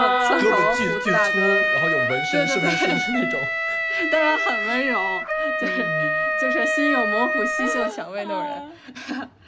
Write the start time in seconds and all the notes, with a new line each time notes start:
0.00 B4
1.05 D#5
2.09 F#5
3.14 E5
5.27 D#5